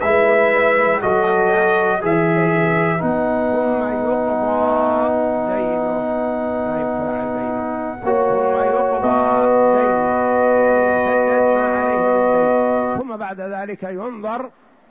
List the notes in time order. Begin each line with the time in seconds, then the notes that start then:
0.00 G#3 E4 B4 E5
1.01 F#3 F#4 A4 D#5
1.98 E3 G#4 B4
2.05 E5
2.98 B3 D#4 F#5
8.02 A#3 F#4 C#5
9.00 B3 B4 D#5